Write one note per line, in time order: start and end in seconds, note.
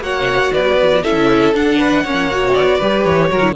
0.00 0.50 A#3
0.00 1.02 F#4
0.00 0.53 C#5
0.00 0.53 F#5
0.53 1.03 B3
0.53 1.03 B4
0.53 1.04 D5
1.03 1.54 C#4
1.03 1.54 E4
1.03 1.78 A4
1.03 1.54 E5
1.54 2.04 D4
1.54 2.05 D4
1.54 2.54 F#5
1.78 2.03 B4
2.03 2.54 A#3
2.03 2.31 C#4
2.03 2.77 C#5
2.31 2.81 F#4
2.54 2.80 B3
2.54 3.04 D5
2.77 3.05 G3
2.77 3.30 G4
2.77 3.27 B4
3.04 3.30 E3
3.04 3.53 C#5
3.30 3.53 F#3
3.30 3.41 F#4
3.30 3.53 A#4
3.41 3.53 E4